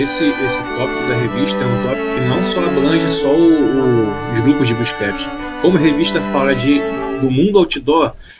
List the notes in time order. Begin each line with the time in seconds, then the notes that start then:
0.00 B3 D4 B4 G5
0.64 A3 F#4 F#5
1.27 G3 B4 E5
1.89 A3 C#4 A4
2.24 G3 B3
2.55 F#3 C#4
2.85 E3
3.17 D3 D4 F#5
4.76 D4
5.06 C#4
5.38 B3 B4
5.69 A3
5.99 G3 E5
6.63 A3 C#4 A4
6.94 G4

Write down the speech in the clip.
esse, esse tópico da revista é um tópico que não só abrange só o, o, os grupos de bushcraft. Como a revista fala de, do mundo outdoor,